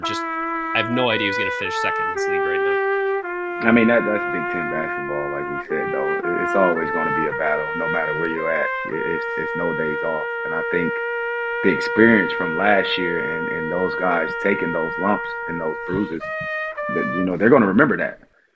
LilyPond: \new Staff \with { instrumentName = "trumpet" } { \time 4/4 \tempo 4 = 111 e'2 b'4 a'4 | g'2 f'2~ | f'2~ f'8 g'4 f'8~ | f'8 a'4 ais'2 c''8~ |
c''8 ais'2.~ ais'8~ | ais'1~ | ais'1~ | ais'2 dis''4 d''4 | }